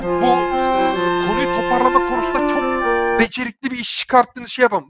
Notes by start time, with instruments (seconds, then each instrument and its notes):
0.00 bassoon F3, clarinet F4, oboe C5, flute G#5
0.50 bassoon C4, flute G5
0.73 clarinet E4
0.94 bassoon F3, clarinet F4, flute A5
1.89 bassoon F4
2.11 bassoon E4
2.34 bassoon D4, oboe D5
2.59 bassoon C4
2.80 bassoon A#3, flute G5